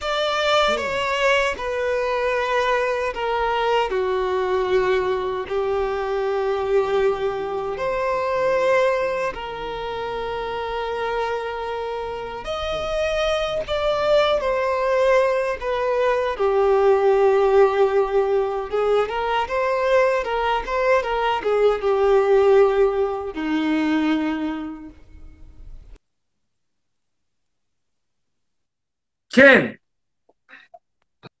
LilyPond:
\new Staff \with { instrumentName = "violin" } { \time 4/4 \tempo 4 = 77 d''4 cis''4 b'2 | ais'4 fis'2 g'4~ | g'2 c''2 | ais'1 |
dis''4. d''4 c''4. | b'4 g'2. | gis'8 ais'8 c''4 ais'8 c''8 ais'8 gis'8 | g'2 dis'2 | }